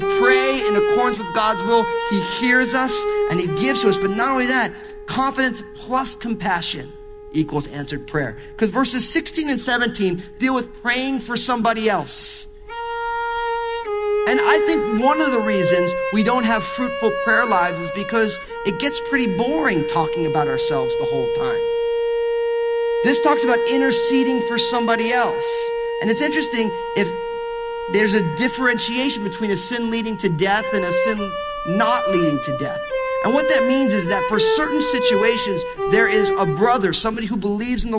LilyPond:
\new Staff \with { instrumentName = "violin" } { \time 4/4 \tempo 4 = 52 g'8 gis'8 ais'4. gis'8 g'4 | gis'1~ | gis'2. ais'4 | gis'4 c''4 cis''2 |
ais'1~ | ais'1~ | ais'2~ ais'8 c''8 d''4~ | d''8 c''4 b'16 a'16 b'4 g'4 | }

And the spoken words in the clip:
pray in accordance with God's will, He hears us and He gives to us. But not only that, confidence plus compassion equals answered prayer. Because verses 16 and 17 deal with praying for somebody else. And I think one of the reasons we don't have fruitful prayer lives is because it gets pretty boring talking about ourselves the whole time. This talks about interceding for somebody else. And it's interesting if there's a differentiation between a sin leading to death and a sin not leading to death. And what that means is that for certain situations, there is a brother, somebody who believes in the